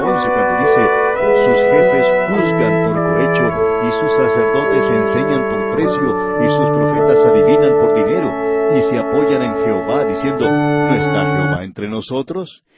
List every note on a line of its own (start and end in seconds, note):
0.00 0.61 B3
0.00 1.15 F#4
0.00 2.33 B4
0.00 1.15 D5
0.61 1.19 A3
1.15 1.78 G#3
1.15 2.31 B3
1.15 2.88 E5
1.78 2.34 F#3
2.33 3.50 E3
2.33 5.80 E4
2.33 2.91 A4
2.92 3.50 G#4
2.92 3.49 D5
3.49 4.64 A3
3.49 11.56 A4
3.49 5.80 C#5
4.64 5.79 G3
5.81 6.35 F#3
5.81 8.11 D4
5.81 6.98 D5
6.35 6.93 D3
6.95 10.42 A3
6.95 10.41 E5
8.11 10.41 C#4
10.41 11.56 D3
10.41 10.98 D4
10.41 11.56 F#5
11.00 11.56 C#4